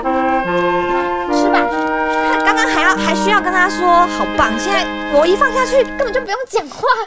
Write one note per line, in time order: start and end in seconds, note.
0.00 0.43 C4
0.00 0.42 E4
0.00 1.28 C5
0.00 0.45 G5
0.43 0.85 F3
0.43 1.68 F4
0.43 1.29 A5
0.87 1.26 F4
1.26 1.68 D4
1.26 3.34 A#4
1.26 1.70 F5
1.68 6.26 D#4
1.68 2.95 D#4
1.68 2.95 G5
2.95 3.35 G3
2.95 3.35 A#5
3.34 6.26 G#3
3.34 6.25 C5
3.34 6.26 G#5